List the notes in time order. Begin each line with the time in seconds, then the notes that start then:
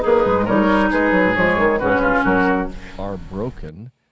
0.00 A#3 D#4 G#4 B4
0.25 G#3
0.45 G3 D#4 A#4 C#5
0.90 G#3 G#4 B4
1.11 F#3
1.34 F3 G#3 C#5
1.58 D#3
1.78 C#3 C#4 F#4 B4
2.01 F4
2.23 F#3 F#4 A#4